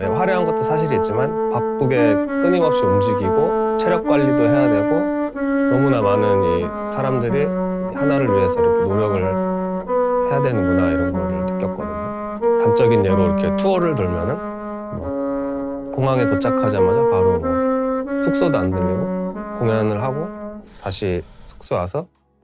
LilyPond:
\new Staff \with { instrumentName = "bassoon" } { \time 4/4 \tempo 4 = 93 a2. d'8 cis'8 | b4 a4~ a16 d'4.~ d'16~ | d'16 cis'4 b4 gis4 fis8.~ | fis16 cis'8 b8 ais8 gis8 fis4 b8.~ |
b16 cis'4 fis4 gis4 ais8.~ | ais16 g4 gis2 cis8.~ | cis4 cis'8 c'8 ais4 c'4 | cis'4 fis4 gis2 | }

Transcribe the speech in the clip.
예, 화려한 것도 사실이지만 바쁘게 끊임없이 움직이고 체력 관리도 해야 되고 너무나 많은 이 사람들이 하나를 위해서 이렇게 노력을 해야 되는구나 이런 거를 느꼈거든요. 단적인 예로 이렇게 투어를 돌면은 뭐 공항에 도착하자마자 바로 뭐 숙소도 안 들리고 공연을 하고 다시 숙소 와서